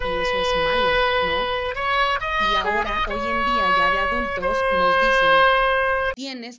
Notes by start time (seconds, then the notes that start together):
0.00 B4
1.74 C#5
2.20 D#5
2.64 G#4
2.85 D#5
3.09 C#5
4.41 C5